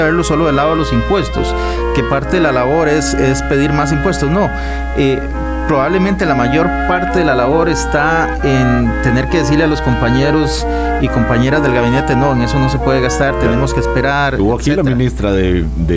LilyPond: <<
  \new Staff \with { instrumentName = "flute" } { \time 4/4 \tempo 4 = 136 dis''2. f''4 | cis''4 dis''4 f''2~ | f''1 | gis''2 f''2~ |
f''4 g''2 dis''4 | gis''2 g''2 | f''4 dis''4 gis''4 g''4 | gis''4 f''8 fis''8 dis''4 cis''4 | }
  \new Staff \with { instrumentName = "oboe" } { \time 4/4 c''1 | ais'4 gis'2.~ | gis'1~ | gis'4 c''4 gis'2~ |
gis'4 ais'4. gis'8 g'4 | gis'4 ais'2.~ | ais'8 gis'8 g'4 ais'2 | c''4 cis''4 c''4 ais'4 | }
  \new Staff \with { instrumentName = "clarinet" } { \time 4/4 gis'2. f'4~ | f'4 dis'4 cis'2~ | cis'1 | dis'2 cis'2~ |
cis'2 dis'4 ais4 | dis'4 f'4 dis'2 | d'4 dis'4 f'4 dis'4~ | dis'4 cis'8 dis'8 f'2 | }
  \new Staff \with { instrumentName = "bassoon" } { \time 4/4 gis2. a4 | ais4 c'4 cis'2~ | cis'4 cis2 cis'4 | c'4 gis4 cis'2 |
b4 ais4 b4 cis'4 | c'4 d'4 dis'4 dis4 | ais4 c'4 d'4 dis'4 | gis4 ais4 a4 ais4 | }
>>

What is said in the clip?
a verlo solo del lado de los impuestos, que parte de la labor es, es pedir más impuestos, no. Eh, probablemente la mayor parte de la labor está en tener que decirle a los compañeros y compañeras del gabinete, no, en eso no se puede gastar, tenemos que esperar. Hubo aquí la ministra de,